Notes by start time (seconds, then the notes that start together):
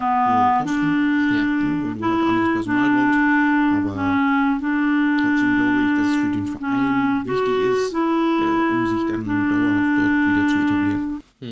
0.00 B3
0.64 D4
1.99 E4
2.64 D4
3.94 C#4
4.60 D4
6.58 C#4
7.25 F#4
7.91 E4
9.25 D4